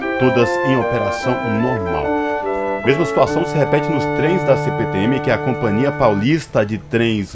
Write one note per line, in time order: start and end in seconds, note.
0.00 0.20 E4
0.00 0.20 G4
0.00 0.81 C5
0.00 0.41 G5
0.20 0.41 C4
0.20 0.38 E4
0.38 1.19 F4
0.38 0.77 F4
0.38 0.81 A5
0.77 1.17 A#3
0.77 1.22 D5
0.77 1.58 G5
1.21 1.60 C4
1.21 2.00 E4
1.21 1.41 C5
1.41 1.61 A#4
1.58 2.01 C#4
1.58 2.43 A4
1.58 1.79 A5
1.85 2.03 G5
2.00 2.81 D4
2.00 2.41 D4
2.00 2.44 F#5
2.41 2.81 G3
2.41 2.83 B4
2.41 3.25 E5
2.82 3.23 A3
2.82 3.23 C#4
2.82 6.28 A4
3.23 6.29 D3
3.23 6.27 D4
3.23 6.29 F#5